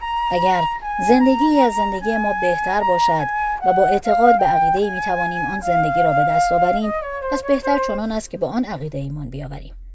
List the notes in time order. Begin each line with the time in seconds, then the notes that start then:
0.00 A#5
0.81 G#5
1.19 A#5
2.00 G#5
2.79 A#5
3.18 G#5
3.59 F#5
4.04 F5
4.38 G5
4.81 G#5
5.61 F5
6.81 D#5
7.01 C#5
7.21 C5
7.41 C#5
7.63 C5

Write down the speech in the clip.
اگر زندگی از زندگی ما بهتر باشد و با اعتقاد به عقیده می توانیم آن زندگی را به دست آوریم پس بهتر چنان است که با آن عقیده ایمان بیاوریم.